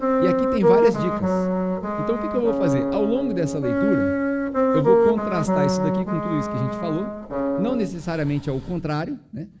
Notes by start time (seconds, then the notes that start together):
0.00 C4
0.61 A#3
0.92 G#3
1.20 F#3
1.82 G#3
2.42 C#3
3.60 C#4
4.53 C4
4.83 A#3
5.16 G#3
5.45 F#3
6.05 G#3
7.29 C#3